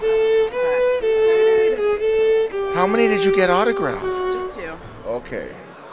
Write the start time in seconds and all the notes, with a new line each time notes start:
0.00 A4
0.51 B4
1.01 A4
1.77 G#4
1.99 A4
2.51 G4
4.01 F#4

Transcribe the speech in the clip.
but excited. How many did you get autographed? Just two. Okay.